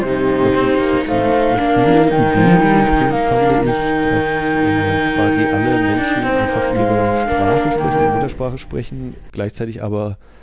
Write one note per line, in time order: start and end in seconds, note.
0.00 0.53 C3
0.00 1.57 D#4
0.00 1.03 G4
0.00 1.04 C5
0.55 0.78 C4
0.78 1.04 A#3
1.06 1.58 A3
1.06 1.57 C5
1.06 2.10 F5
1.57 2.11 A#3
1.57 2.05 D4
1.57 6.23 A#4
2.05 2.36 D#3
2.05 3.35 D#4
2.05 3.11 G5
2.36 2.60 F3
2.60 2.86 G3
2.87 3.09 D#3
3.09 3.61 A#3
3.09 3.63 F5
3.39 3.64 D4
3.64 5.71 D#3
3.64 7.25 D#4
3.64 6.74 G5
5.71 5.97 D#4
5.97 6.22 D4
6.22 6.48 C4
6.22 7.27 C5
6.48 6.74 A#3
6.74 7.28 G#3
6.74 7.77 F5
7.25 7.75 A#3
7.25 7.77 D4
7.25 8.30 A#4
7.75 8.27 D#3
7.75 8.30 A#3
7.75 8.29 G5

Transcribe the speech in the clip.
nach unten zu ziehen. Eine coole Idee in dem Film fand ich, dass äh, quasi alle Menschen einfach ihre Sprache sprechen, ihre Muttersprache sprechen, gleichzeitig aber